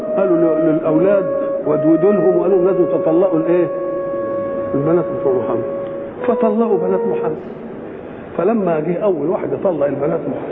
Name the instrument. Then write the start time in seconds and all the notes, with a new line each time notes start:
horn
0.00 D#5
0.84 C#5
1.63 D#5
2.45 C#5
6.18 B4
6.57 A#4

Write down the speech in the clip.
قالوا للأولاد ودودوا لهم وقالوا لازم تطلقوا الإيه؟ البنات بتوع محمد. فطلقوا بنات محمد. فلما جه أول واحد يطلق البنات